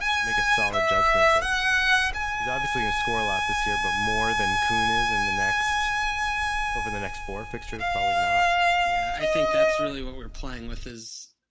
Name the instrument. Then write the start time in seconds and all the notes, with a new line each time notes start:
violin
0.00 G#5
0.73 E5
1.41 F#5
2.14 G#5
7.79 F5
9.20 D#5